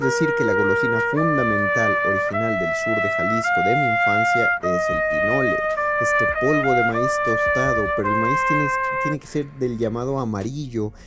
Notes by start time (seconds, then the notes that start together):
0.00 A#4
1.15 D5
2.32 E5
3.43 F5
4.62 D#5
5.76 D5
6.34 D#5
6.63 F5
6.93 D5
8.03 C5